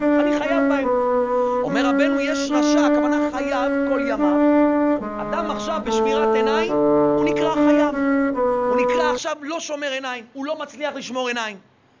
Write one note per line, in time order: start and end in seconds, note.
0.00 0.41 D4
0.44 0.82 C#4
0.82 1.65 B3
1.65 2.48 C#4
2.48 3.31 D4
3.34 4.17 C#4
4.17 5.00 D4
5.00 5.83 G#3
5.85 6.66 A3
6.66 7.50 D3
7.53 7.91 D4
7.91 8.33 C#4
8.33 9.17 B3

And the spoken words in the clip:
אני חייב בהם. אומר רבנו, יש רשע, הכוונה חייב כל ימיו. אדם עכשיו בשמירת עיניים, הוא נקרא חייב. הוא נקרא עכשיו לא שומר עיניים, הוא לא מצליח לשמור עיניים.